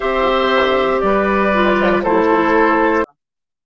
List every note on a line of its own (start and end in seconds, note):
0.00 1.03 C4
0.00 1.53 G4
0.00 1.01 C5
0.00 1.00 E5
1.00 2.04 G3
1.00 2.03 B4
1.00 2.01 D5
1.53 2.04 F4
2.03 3.04 A3
2.03 3.04 E4
2.03 3.04 A4
2.03 3.04 C5